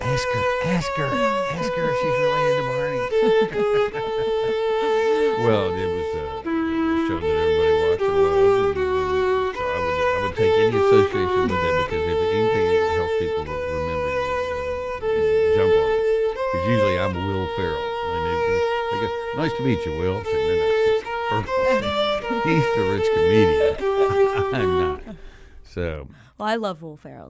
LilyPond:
\new Staff \with { instrumentName = "violin" } { \time 4/4 \tempo 4 = 77 b'4 cis''4 b'2 | a'8 gis'8 a'2.~ | a'16 e'4 a'4 g'4 fis'8.~ | fis'16 b'4 a'8 g'8 fis'8 b'8 a'8.~ |
a'4~ a'16 b'2 a'8.~ | a'4 c''4 ais'2~ | ais'2 a'4 ais'8 c''8 | d''8 ais'4 a'4 g'4 fis'8 | }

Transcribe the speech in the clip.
Ask her, ask her, ask her if she's related to Barney. well, it was, uh, it was a show that everybody watched and loved, and, and so I would I would take any association with that because if anything helps people remember you, uh, jump on it. Because usually I'm Will mean, they go, "Nice to meet you, Will." I said, "No, no, it's Earle. He's the rich comedian. I'm not." So Well, I love Will Ferrell.